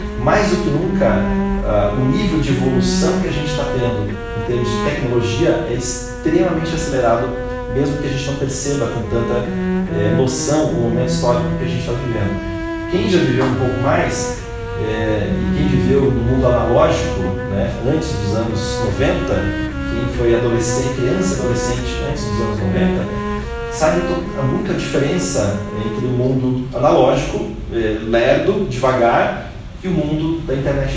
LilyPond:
\new Staff \with { instrumentName = "cello" } { \time 4/4 \tempo 4 = 73 gis4 g4 gis4 fis4 | b4 ais8 gis8 ais4 b4~ | b2~ b8 ais8 gis8 fis8 | e8 dis8 e4. e'4. |
dis'8 cis'8 b8 ais4 fis4 b8~ | b4. ais4 b8 cis'8 dis'8 | cis'8 b4 cis'8 b8 ais8 gis8 fis8 | gis8 ais8 c'8 gis8 cis'4 gis4 | }